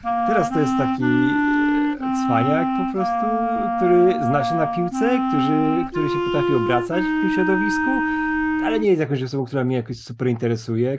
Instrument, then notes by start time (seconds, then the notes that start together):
clarinet
0.03 A#3
0.49 C4
0.99 D4
1.98 C4
2.95 A#3
4.91 C4
5.92 F4
6.89 D#4